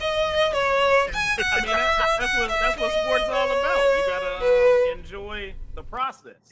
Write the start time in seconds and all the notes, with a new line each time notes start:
0.00 D#5
0.53 C#5
1.13 G#5
1.38 F#5
1.67 E5
2.20 F#5
2.48 E5
2.77 D#5
3.32 C#5
4.40 B4